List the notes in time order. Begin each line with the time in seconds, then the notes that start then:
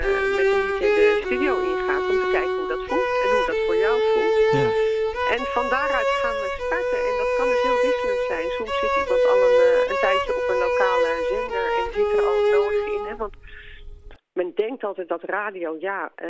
0.02 G4
0.80 G#4
1.24 F#4
2.88 B4
3.50 A4
5.14 B4
5.37 C#5
6.58 B4
8.66 C#5
9.07 B4
9.88 C#5
10.26 B4
11.48 A#4
11.93 G#4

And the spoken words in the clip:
met een DJ de studio ingaat om te kijken hoe dat voelt. En hoe dat voor jou voelt. Ja. En van daaruit gaan we starten. En dat kan dus heel wisselend zijn. Soms zit iemand al een, een tijdje op een lokale zender en zit er al het nodige in. Hè? Want men denkt altijd dat radio, ja,